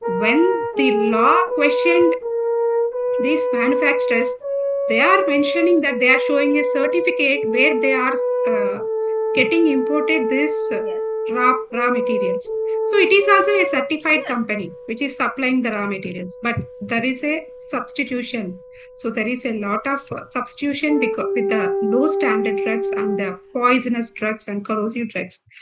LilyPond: \new Staff \with { instrumentName = "horn" } { \time 4/4 \tempo 4 = 82 ais'4 gis'8 ais'8 b'4 ais'4 | b'2 cis''2 | b'2 a'4 b'4 | a'1 |
b'4 a'4 cis''4 b'4~ | b'1~ | b'1~ | b'8 a'8 g'2. | }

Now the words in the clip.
when the law questioned these manufacturers, they are mentioning that they are showing a certificate where they are uh, getting imported this uh, Yes. raw raw materials. So it is also a certified Yes. company which is supplying the raw materials, but there is a substitution. So there is a lot of uh, substitution because with the low standard drugs and the poisonous drugs and corrosive drugs,